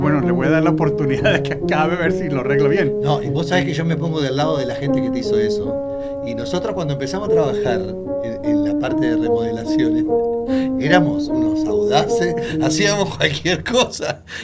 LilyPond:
\new Staff \with { instrumentName = "tuba" } { \time 4/4 \tempo 4 = 149 fis8 f8 dis4 gis4 cis4 | f4 fis4 gis2 | cis2. cis'4 | c'4 gis4 cis'2~ |
cis'2 a8 gis8 fis4 | cis'4 d'4 dis'4 ais4 | dis'4 ais4 c'4 d'4 | dis'4 gis4 ais4 dis4 | }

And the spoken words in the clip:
bueno, le voy a dar la oportunidad de que acabe a ver si lo arreglo bien. No, y vos sabés Sí. que yo me pongo del lado de la gente que te hizo eso. Y nosotros cuando empezamos a trabajar en, en la parte de remodelaciones, éramos unos audaces, hacíamos cualquier cosa.